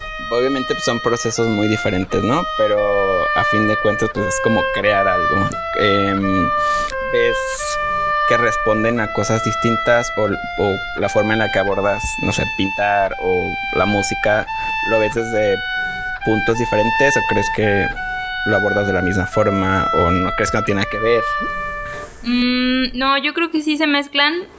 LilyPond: \new Staff \with { instrumentName = "oboe" } { \time 4/4 \tempo 4 = 87 dis''2 f''4 dis''4 | d''2 c''4 d''4 | e''4 d''4 c''4 d''4~ | d''4 e''2 f''4 |
g''4 a''2 g''4~ | g''4 a''4 fis''4. g''8 | a''4. g''8 fis''2 | e''2 d''2 | }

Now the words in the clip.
obviamente son procesos muy diferentes, ¿no? Pero a fin de cuentas pues es como crear algo. Eh, ¿Ves que responden a cosas distintas o, o la forma en la que abordas, no sé, pintar o la música, lo ves desde puntos diferentes o crees que lo abordas de la misma forma o no crees que no tiene que ver? Mm, no, yo creo que sí se mezclan